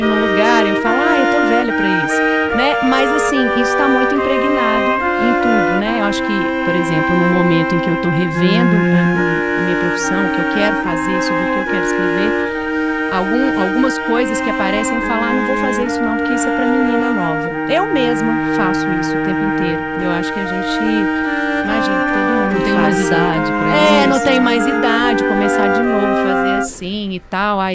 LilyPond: <<
  \new Staff \with { instrumentName = "clarinet" } { \time 4/4 \tempo 4 = 72 dis''4 f''4 g''4 f''4 | g''4 dis''4 f''4 g''4~ | g''2 gis''2 | g''4 gis''2 g''4~ |
g''2 gis''4 f''4~ | f''4 g''2.~ | g''8 f''8 g''2. | f''2 g''8 f''8 dis''8 f''8 | }
  \new Staff \with { instrumentName = "trumpet" } { \time 4/4 ais'2~ ais'8 dis''8 d''4~ | d''4 c''4. b'8 c''4~ | c''2. ais'4~ | ais'4 c''4 ais'2~ |
ais'4 c''2 ais'4~ | ais'1~ | ais'2 d''4 g'4 | c''4 ais'8 gis'8 g'2 | }
  \new Staff \with { instrumentName = "clarinet" } { \time 4/4 g'4 f'4 dis'8 ais'4 gis'8 | g'2 f'4 e'4~ | e'2 f'2 | dis'2 f'4 dis'4~ |
dis'2. d'4~ | d'4 dis'2.~ | dis'2 d'4 dis'4~ | dis'4 d'2 c'4 | }
  \new Staff \with { instrumentName = "cello" } { \time 4/4 dis'4 d'4 dis'4 ais4 | b4 c'4 d'4 c'4~ | c'2 f4 d'4 | cis'4 c'4 d'4 dis'4~ |
dis'4 c'4 gis4 ais4~ | ais4 dis2. | dis'4. d'8 c'8 b8 c'8 ais8 | gis4 ais4 b4 c'4 | }
>>